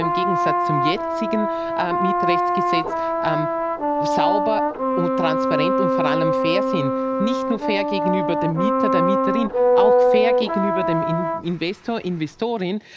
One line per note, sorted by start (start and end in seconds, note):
0.00 0.95 F4
0.95 1.89 E4
1.89 2.84 F4
2.88 3.79 E4
3.79 4.74 D4
4.74 7.59 C4
7.59 8.54 D4
8.54 9.49 C4
9.50 10.45 B3
10.47 11.42 E4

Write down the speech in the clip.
im Gegensatz zum jetzigen äh, Mietrechtsgesetz ähm, sauber und transparent und vor allem fair sind. Nicht nur fair gegenüber dem Mieter, der Mieterin, auch fair gegenüber dem Investor, Investorin,